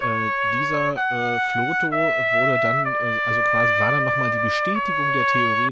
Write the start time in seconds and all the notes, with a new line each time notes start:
0.00 C#5
0.95 F#5
1.90 E5
2.84 D5
4.74 C#5